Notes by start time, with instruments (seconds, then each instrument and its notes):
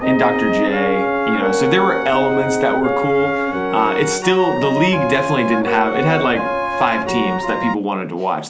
0.00 tuba C4, trombone D#4, horn G#4, trumpet D#5
0.71 tuba C#4, trombone C#4, trumpet F5
1.39 tuba A#3, horn A#4, trumpet F#5
2.10 tuba C4, trombone D#4, horn G#4
2.82 tuba C#4, trombone C#4, trumpet F5
3.51 tuba F#3, horn A#4, trumpet F#5
4.21 trombone F#4, horn C#5, trumpet A#5
4.60 trombone D#4
4.91 tuba C#4, trombone F4, trumpet G#5
5.64 tuba A#3, trombone F#4, trumpet F#5
5.98 tuba B3
6.34 tuba C#4, trombone F4, trumpet G#5
7.05 tuba F#3, trombone F#4, trumpet A#5
7.42 trombone F4